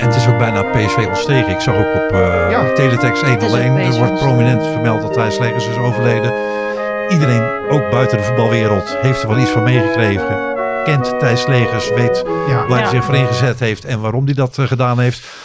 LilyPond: <<
  \new Staff \with { instrumentName = "trumpet" } { \time 4/4 \tempo 4 = 142 f''2. g''4~ | g''4 f''4 dis''4 f''4 | g''1 | ais''2 gis''2 |
dis''4 e''4 dis''2~ | dis''4 e''4 fis''4 gis''4 | fis''4 e''4 dis''2~ | dis''4 cis''2 dis''4 | }
  \new Staff \with { instrumentName = "horn" } { \time 4/4 ais'1 | dis''4 d''4 c''4 ais'4~ | ais'1~ | ais'2 c''2~ |
c''4 cis''4 c''2~ | c''4 cis''4 b'2 | cis''2 b'2~ | b'2 ais'4 b'4 | }
  \new Staff \with { instrumentName = "trombone" } { \time 4/4 d'4. dis'8 f'8 d'8 dis'4 | ais'4. gis'8 g'4 f'4 | dis'1~ | dis'1 |
gis'1~ | gis'2 fis'4 e'4 | cis'4 fis'2. | b4 gis'4 fis'2 | }
  \new Staff \with { instrumentName = "tuba" } { \time 4/4 ais,4 ais8 c'8 d'8 ais8 dis'4~ | dis'4 ais4 c'4 d'4 | dis'2 dis2 | g2 gis2~ |
gis4 cis'4 gis2~ | gis4 cis'4 dis'4 e'4 | ais2 b4. ais8 | gis8 fis8 e8 cis8 fis4 b,4 | }
>>